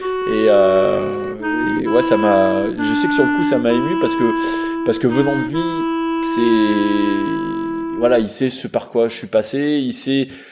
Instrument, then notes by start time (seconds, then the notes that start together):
clarinet
0.00 F#4
1.39 D#4
1.82 E4
2.74 D4
3.65 E4
5.07 D#4
5.50 E4